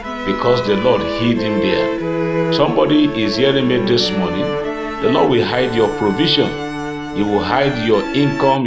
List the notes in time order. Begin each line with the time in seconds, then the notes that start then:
0.00 G#3 B3 B4 E5
0.66 E4 D5
1.31 A3 A4 C5
1.98 E3 G#4 B4
2.62 A3 A4 C#5
3.63 G3
3.98 F#3 D4 D5
4.30 D3
4.63 A3 E5
4.97 C#4
5.29 D3 D4 F#5
7.28 D4
7.60 G5
7.89 C#4 E4 A5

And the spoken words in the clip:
because the Lord hid him there. Somebody is hearing me this morning. The Lord will hide your provision. He will hide your income.